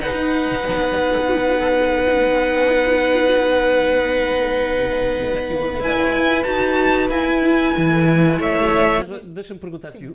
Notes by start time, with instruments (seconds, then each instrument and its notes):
0.00 cello D#4, viola D#4, violin B4 F#5
0.64 cello B3
5.79 cello E4, viola E4, violin G#5
6.43 cello D#4, viola F#4, violin A5
7.08 cello E4, viola E4, violin G#5
7.77 cello E3
8.38 cello A3, violin C#5 E5